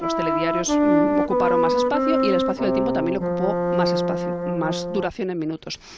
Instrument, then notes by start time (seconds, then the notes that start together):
bassoon
0.00 E4
0.67 D4
1.28 B3
1.91 C4
2.56 C3
3.19 F3